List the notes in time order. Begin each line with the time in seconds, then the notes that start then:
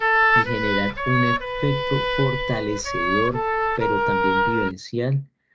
0.00 A4
0.45 B4
0.96 C#5
1.40 B4
2.84 C#5
3.33 A4
3.79 A#4